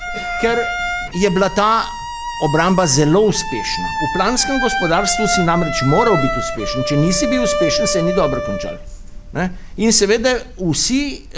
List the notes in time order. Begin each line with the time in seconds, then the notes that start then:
0.00 F5
1.12 A#5
3.32 A5
4.37 G5
4.94 F5
5.47 E5
6.59 D5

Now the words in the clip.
ker je bila ta obramba zelo uspešna. V planskem gospodarstvu si namreč moral biti uspešen, če nisi bil uspešen, se ni dobro končal. Ne? In seveda vsi